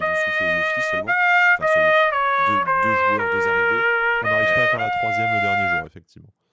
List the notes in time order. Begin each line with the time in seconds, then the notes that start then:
0.00 D#5
1.06 F5
1.61 D#5
2.11 C#5
2.66 C5
3.18 A#4
4.23 D#5
4.78 F5